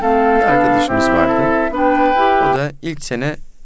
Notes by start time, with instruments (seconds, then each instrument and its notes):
0.00 bassoon A3, clarinet C4, oboe A4, flute F5
0.46 bassoon B3, clarinet D4
0.86 bassoon C4, clarinet E4, oboe G4, flute E5
1.27 oboe A4
1.70 bassoon B3, clarinet D4, oboe B4
1.76 flute G5
2.15 bassoon E4, clarinet G4